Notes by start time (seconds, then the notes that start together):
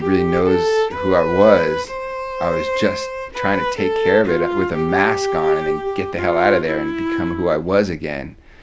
0.00 G4
0.45 A4
0.90 B4
1.87 C5
3.33 B4
3.76 A4
4.26 F4
4.73 G4
6.16 F4
6.66 E4